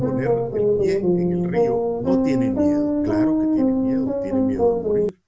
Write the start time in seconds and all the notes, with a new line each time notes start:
0.00 C4
0.25 A#3
0.52 G#3
0.78 G3
1.02 F3
1.53 A#3
2.04 C4
2.56 D4
3.08 D#4
3.57 C4
4.06 C#4
4.30 C4
4.58 A#3
4.83 G#3